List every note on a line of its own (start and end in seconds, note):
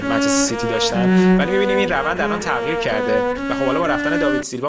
0.01 0.48 C#4
0.48 0.94 A#3
0.94 1.42 F#3
1.43 1.91 B3
1.92 2.16 A#3
2.17 2.41 G#3
2.41 2.88 A#3
2.88 3.36 B3
3.36 3.84 C#4
3.85 4.43 D4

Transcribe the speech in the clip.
منچستر سیتی داشتن. ولی می‌بینیم این روند الان تغییر کرده و خب حالا با رفتن داوید سیلوا